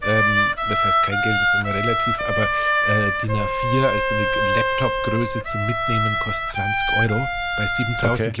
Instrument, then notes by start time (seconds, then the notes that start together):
oboe
0.01 D5
0.56 E5
1.10 F5
1.64 E5
2.17 D5
3.28 C5
5.44 E5
6.54 G5
7.08 F5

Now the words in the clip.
ähm, was heißt kein Geld, ist immer relativ, aber äh, DIN A4, also eine Laptop-Größe zum Mitnehmen, kostet 20 Euro bei 7000 okay.